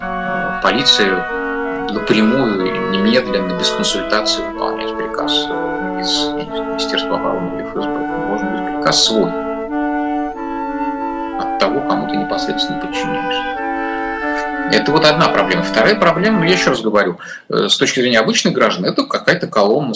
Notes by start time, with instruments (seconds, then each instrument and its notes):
0.00 bassoon F#3, clarinet A#3, oboe F#4, flute C#5
0.61 bassoon B3, clarinet B3, flute D#5
1.27 bassoon A#3, clarinet C#4
1.63 flute E5
1.77 flute F#5
1.92 bassoon G#3, clarinet G#4, oboe B4, flute E5
2.57 bassoon A#3, clarinet F#4, oboe C#5
3.24 bassoon B3, oboe B4, flute D#5
3.55 bassoon A3
3.88 bassoon G#3, clarinet E4, flute E5
4.52 bassoon A3, oboe A4, flute C#5
5.15 bassoon D3, clarinet D4, flute F#5
5.48 bassoon E3
5.79 bassoon F#3
6.12 bassoon D3
6.44 bassoon A3, clarinet C#4, flute E5
7.09 bassoon A2
7.73 bassoon D3, clarinet D4, flute F#5
8.07 bassoon E3
8.39 bassoon F#3
8.70 bassoon D3
9.03 bassoon A3, clarinet C#4, flute E5
9.66 clarinet D4, bassoon D4, flute F#5
10.33 bassoon C#4, clarinet E4, flute A5
10.65 clarinet D4
10.97 clarinet E4
11.31 flute G5
11.62 clarinet D4, bassoon D4, flute F#5
12.27 bassoon C#4
12.90 bassoon B3, oboe B4, flute G5
13.52 bassoon C#4, clarinet E4, oboe A4
14.19 bassoon D4, clarinet D4, flute F#5
14.51 bassoon C#4
14.84 bassoon B3, oboe B4
15.18 bassoon A3
15.46 bassoon G3, flute E5
16.14 bassoon A3, clarinet C#4, oboe A4
16.46 oboe G4